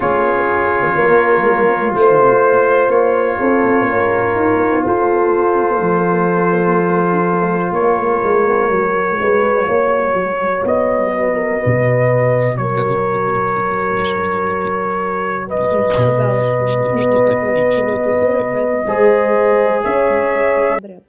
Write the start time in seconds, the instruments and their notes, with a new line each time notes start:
0.00 tuba C#4, trombone F4, horn G#4, trumpet C#5
0.95 tuba A#3, horn A#4
1.94 tuba A3, trumpet C5, horn C5
2.88 tuba A#3, trumpet C#5
3.39 tuba C4, horn A4
3.85 tuba C#4, horn A#4
4.35 tuba D#4
4.85 tuba F4, horn A4, trumpet C5
5.79 tuba F3
7.72 tuba A#3, horn A#4, trumpet C#5
8.22 tuba G#3
8.69 tuba F#3, trombone F#4
9.20 tuba G#3, horn B4
9.66 tuba A#3, horn C#5
10.13 tuba F#3
10.64 tuba B3, trumpet D#5
11.15 horn B4
11.35 horn A#4
11.59 horn B4
11.65 tuba B2
12.57 tuba F#3, horn A#4, trumpet C#5
15.47 horn B4, trumpet D#5
15.97 tuba B2
16.91 tuba B3
18.87 tuba G#3, trombone G#4, horn C5
19.84 tuba C#4, horn C#5, trumpet E5